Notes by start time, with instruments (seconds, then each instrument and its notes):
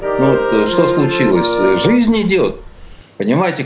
0.00 bassoon D#3, clarinet G4, oboe A#4, flute D5
0.33 flute C5
0.66 bassoon F3, clarinet F4
1.00 oboe A4
1.33 bassoon A#2, oboe A#4, flute D5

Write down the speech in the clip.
ну вот что случилось? Жизнь идет. Понимаете,